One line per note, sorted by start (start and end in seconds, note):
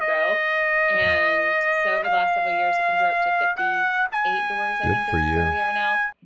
0.00 2.03 D#5
2.03 3.56 F5
3.56 4.07 F#5
4.11 6.12 G#5